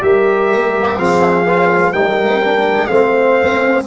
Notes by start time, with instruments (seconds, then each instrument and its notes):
0.00 tuba G3, trombone G4, horn A#4, trumpet E5
0.97 tuba F3, trombone C4, horn G#4, trumpet F5
1.47 trombone F4
1.92 tuba G3, trombone D#4, horn A#4, trumpet G5
2.42 trombone D4
2.87 tuba A3, trombone C4, horn C5, trumpet F5